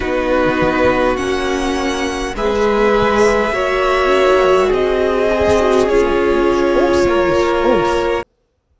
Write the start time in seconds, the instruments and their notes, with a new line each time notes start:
0.00 cello B3, viola D#4, violin F#4 B4
1.16 cello A#3, viola C#4, violin F#5
2.35 cello G#3, viola G#4, violin B4 E5
3.51 cello A#3, viola F#4, violin C#5
4.66 cello C4, violin G#4
4.73 violin D#5
5.29 viola G#4
5.59 viola F#4
5.87 cello C#4, viola F4, violin C#5
7.07 cello A#3, violin A#4